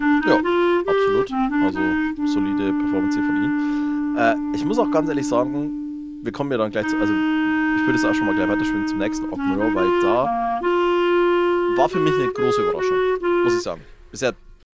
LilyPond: \new Staff \with { instrumentName = "clarinet" } { \time 4/4 \tempo 4 = 141 d'8 dis'8 f'4 g'4 c'8 d'8 | dis'4 d'2.~ | d'1~ | d'1 |
dis'1~ | dis'2 cis'8 dis'8 f'4 | ais4 f'2. | fis'4 gis'4 fis'4 f'4 | }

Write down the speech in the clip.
Ja, absolut. Also solide Performance hier von ihm. Äh, ich muss auch ganz ehrlich sagen, wir kommen ja dann gleich zu, also ich würde es auch schon mal gleich weiterschwingen zum nächsten Ogmiro, weil da war für mich eine große Überraschung, muss ich sagen. Bisher